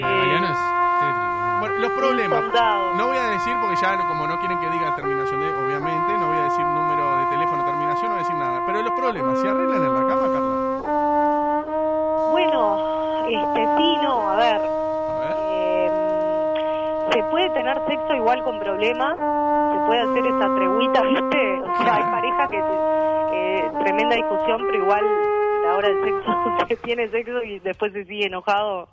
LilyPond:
\new Staff \with { instrumentName = "trombone" } { \time 4/4 \tempo 4 = 72 f'2 g'4 f'4~ | f'2 g'4 f'4~ | f'2. c'4~ | c'4 d'4 dis'2 |
d'4 dis'2.~ | dis'2. d'4 | c'2 f'4 dis'4~ | dis'8 d'8 dis'8 g'8 gis'4 g'8 f'8 | }